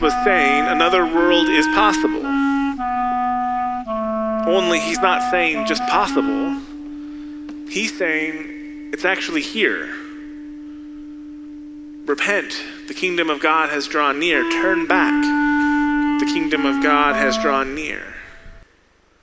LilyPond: \new Staff \with { instrumentName = "clarinet" } { \time 4/4 \tempo 4 = 109 b2 dis'2 | cis'4 b2 a4~ | a4 b4 a8 b8 cis'4 | d'1~ |
d'1~ | d'1~ | d'2 e'4 d'4~ | d'2 cis'4 a4 | }